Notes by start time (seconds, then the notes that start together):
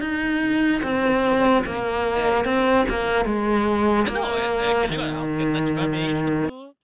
0.00 D#4
0.82 C4
1.65 A#3
2.44 C4
2.89 A#3
3.25 G#3
4.07 A#3
4.89 D#3